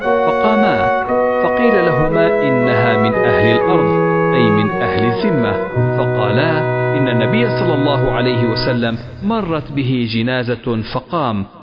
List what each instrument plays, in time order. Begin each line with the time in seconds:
0.00 tuba A#3, trombone F#4, horn C#5, trumpet F#5
1.06 tuba B3, horn B4, trumpet D#5
1.58 tuba A#3
2.07 tuba G#3, trombone E4, trumpet E5
2.62 trombone F#4
3.12 tuba F#3, trombone G#4, trumpet D#5
3.60 tuba E3, trumpet C#5
4.67 tuba F#3, trombone F#4, horn A#4
5.18 trombone E4, trumpet B4
5.70 tuba B2, trombone D#4, horn F#4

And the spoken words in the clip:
فقاما فقيل لهما إنها من أهل الأرض أي من أهل الذمة. فقالا إن النبي صلى الله عليه وسلم مرت به جنازة فقام